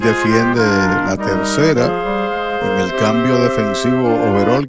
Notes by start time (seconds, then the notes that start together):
0.00 G#3 F4 G#4 C5
0.30 G4
0.55 D4 F4 A#4
1.16 G3 D#4 A#4 D#5
1.75 F3 G#4 C5 F5
2.04 G3
2.30 G#3
2.59 A#3
2.87 C4 G4 E5
4.02 D4 F4 F5
4.32 B4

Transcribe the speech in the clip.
defiende la tercera en el cambio defensivo overall